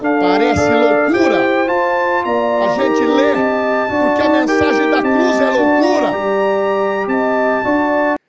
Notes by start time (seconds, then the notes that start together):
0.00 D4 A4 F5
0.55 A4 D5
1.10 E4 G4 C5 G5
1.66 F4 A5
2.24 A#3 D5 A#5
2.77 D#4 G4 A#4
3.06 D4
3.33 C4 D#5 A5
3.88 D4 F#4 D5
4.19 D#4
4.45 G4 A#4 G5
5.01 C4 D#5 A5
5.56 D4 F#4 D5
5.82 A#5
6.11 G3 G4
7.07 C4 D#5 A5
7.64 D4 F#4 D5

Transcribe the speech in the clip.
Parece loucura. A gente lê, porque a mensagem da cruz é loucura.